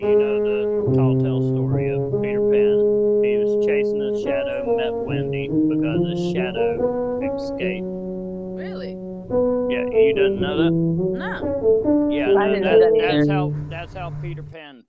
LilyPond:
\new Staff \with { instrumentName = "tuba" } { \time 4/4 \tempo 4 = 142 gis2 c2 | cis4 gis2.~ | gis2 cis'4 ais4 | cis4 dis4 f4 fis8 ais8 |
b4 cis'4 fis2~ | fis2 b4. a8 | g8 fis8 e4 fis4 cis'8 a8 | d'4 g4 a4 d4 | }